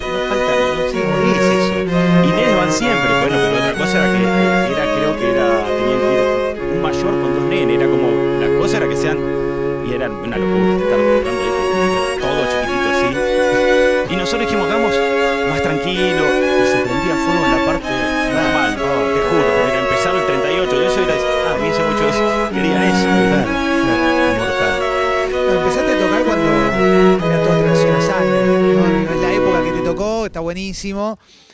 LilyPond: <<
  \new Staff \with { instrumentName = "violin" } { \time 4/4 \tempo 4 = 64 dis''4 cis''4 dis''4 f''8 fis''16 gis''16 | fis''8 f''8 dis''8 cis''8 dis''4 cis''4~ | cis''1 | ais''4 gis''4 fis''4 f''4~ |
f''4 fis''8 gis''8 a''4 gis''8 fis''8 | e''2 dis''4 e''4 | fis''4 gis''4 fis''8 e''8 dis''4 | e''4 dis''8 cis''4. b'4 | }
  \new Staff \with { instrumentName = "violin" } { \time 4/4 b'4 ais'4 c''4 cis''8 dis''8 | cis''2 c''4 gis'4~ | gis'2. ais'8 b'8 | cis''4 dis''8 cis''8 b'4 cis''4~ |
cis''4 b'4 cis''4 dis''4 | cis''2 b'2 | ais'4 cis''2 b'4~ | b'8 ais'8 b'4. ais'8 fis'4 | }
  \new Staff \with { instrumentName = "viola" } { \time 4/4 fis'2. gis'4 | ais'4 dis'8 f'8 fis'4 f'4~ | f'2. fis'4~ | fis'4. f'8 fis'4 gis'4~ |
gis'4 fis'4 e'4 dis'4 | gis'4 fis'2 gis'4 | cis'4 e'4 fis'2 | e'8 fis'8 gis'4 fis'8. e'16 dis'4 | }
  \new Staff \with { instrumentName = "cello" } { \time 4/4 b4 fis4 f8 dis8 cis4 | fis4 gis2 cis4~ | cis2. fis8 gis8 | ais8 fis16 ais16 b8 cis'8 d'4 cis'4~ |
cis'4 d'4 cis'4 c'4 | cis'8 b8 ais4 b8 ais8 gis4 | fis4 cis'8 b8 ais4 b8 dis'8 | gis8 fis8 e4 fis4 b,4 | }
>>